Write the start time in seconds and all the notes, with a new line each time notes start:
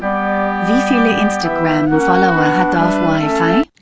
0.00 G3 B3 G4 D5
1.43 E3 E5
1.86 A#3 C#4 F#4 F#5
2.31 B3 D4
2.77 G3 B4 E5
3.17 A3 C#4 A4